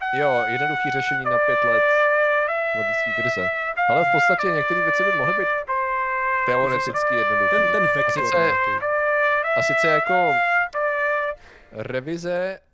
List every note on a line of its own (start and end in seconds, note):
0.00 1.24 F#5
1.24 2.48 D5
2.48 3.74 E5
3.76 4.38 F5
4.38 5.64 D5
5.68 6.93 C5
6.93 8.16 D5
8.16 8.80 C5
8.81 9.43 D5
9.43 10.05 E5
10.05 10.68 F5
10.73 11.37 D5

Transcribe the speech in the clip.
jo, jednoduchý řešení na pět let klimatické krize. Ale v podstatě některé věci by mohly být teoreticky jednoduché. Ten, ten vektor a sice, nějaký. A sice jako revize